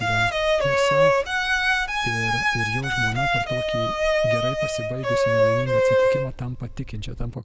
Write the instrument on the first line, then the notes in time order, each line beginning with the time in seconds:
violin
0.00 F5
0.31 D#5
0.60 C#5
1.26 F#5
1.87 G#5
2.82 F#5
3.15 F5
3.46 D#5
5.03 C#5
5.66 C5